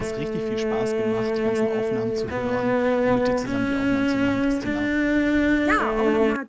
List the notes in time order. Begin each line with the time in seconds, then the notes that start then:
0.00 A3
2.30 B3
3.46 C#4
4.65 D4
5.78 A3